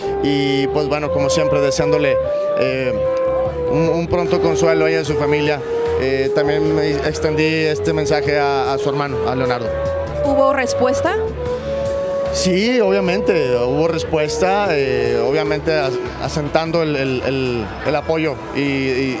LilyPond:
\new Staff \with { instrumentName = "horn" } { \time 4/4 \tempo 4 = 119 g'2 c''4. b'8 | c''8 d''4 c''4. b'4 | g'2 a'4 ais'4 | gis'2 ais'4 gis'4~ |
gis'2 a'8 b'8 cis''4 | d''4 cis''4 a'8 b'8 cis''4~ | cis''4 b'2. | ais'4 gis'2 fis'4 | }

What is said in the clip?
y pues bueno, como siempre, deseándole eh, un, un pronto consuelo a ella y a su familia. eh, también me extendí este mensaje a, a su hermano, a Leonardo. ¿Hubo respuesta? Sí, obviamente, hubo respuesta, eh, obviamente as- asentando el, el- el- el apoyo y, y-